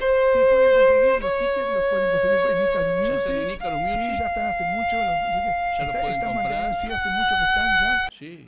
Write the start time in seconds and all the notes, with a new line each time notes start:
0.00 C5
1.21 C#5
3.59 F5
6.88 F#5